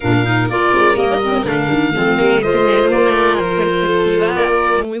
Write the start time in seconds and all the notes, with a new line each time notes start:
0.00 A#2 D4 A#4 F5
0.24 D#4
0.49 A#3 F4 D5
0.74 G#3
0.95 G3 A#3 D#5
1.23 C4
1.44 D3 D4 F5
1.68 D#3
1.93 F3 C4 A4
2.18 G3 A#4
2.41 A3 F4 C5 D#5
2.91 A#3 D5
3.14 A#4
3.37 F3 C5
3.86 A4
4.35 A#3 A#4 D5